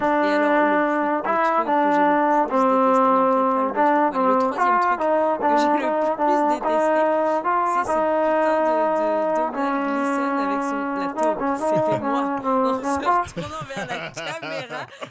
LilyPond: \new Staff \with { instrumentName = "trombone" } { \time 4/4 \tempo 4 = 145 d'2. e'4 | d'2 c'2~ | c'4 d'4 c'4 f'4 | dis'4 d'4 dis'4 d'4 |
dis'2 f'4 dis'4~ | dis'2. cis'4~ | cis'2. dis'8 cis'8 | dis'4 cis'4 c'4 cis'8 f'8 | }